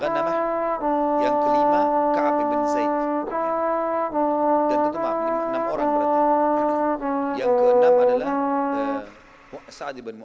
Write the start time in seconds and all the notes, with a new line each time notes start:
0.00 E4
0.80 D4
3.30 E4
4.11 D4
4.93 E4
5.75 D4
6.99 C#4
7.39 B3
8.21 C#4